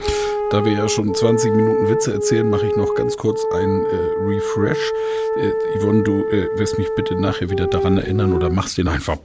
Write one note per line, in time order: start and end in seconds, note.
0.00 1.05 G#4
1.07 2.09 A4
2.09 3.17 G#4
3.24 7.47 A4
7.47 8.01 G4
8.03 8.55 F#4